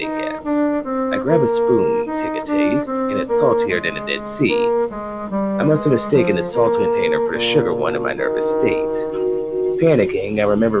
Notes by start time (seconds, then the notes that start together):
0.00 D#4
0.43 D4
0.83 C4
1.26 A#3
2.05 D#4
2.46 D4
2.85 C4
3.27 A#3
3.68 G#3
4.47 A#3
4.89 G#3
5.30 G3
5.72 G#3
6.12 F3
6.52 A#3
7.31 A#2
8.16 D#3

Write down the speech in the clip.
it yet. I grab a spoon, take a taste, and it's saltier than the Dead Sea. I must have mistaken the salt container for the sugar one in my nervous state. Panicking, I remember